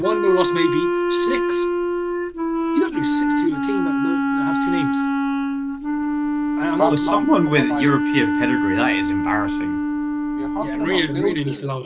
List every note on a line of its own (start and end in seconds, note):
0.00 2.31 F4
2.34 2.90 E4
2.90 3.48 D4
3.48 5.78 C#4
5.80 11.56 D4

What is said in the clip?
One no loss maybe. Six. You don't lose six to a team that, that that have two names. And I'm But For someone with like- European pedigree, that is embarrassing. Yeah, half yeah, of them are Mourinho, Mourinho needs to builders.